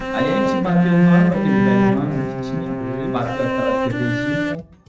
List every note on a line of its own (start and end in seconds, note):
0.00 0.63 C4
0.66 1.32 F3
1.33 1.96 G3
1.96 3.26 C3
3.28 3.90 C4
3.90 4.55 D4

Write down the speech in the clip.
Aí a gente bateu o rango, aquele velho rango que tinha, Sim. bateu aquela cervejinha.